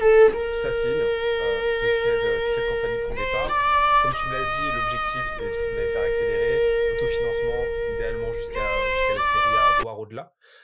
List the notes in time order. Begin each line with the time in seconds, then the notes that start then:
0.00 A4
0.33 A#4
3.16 C5
3.48 D5
4.12 D#5
5.39 A#4
8.55 C5
9.17 D5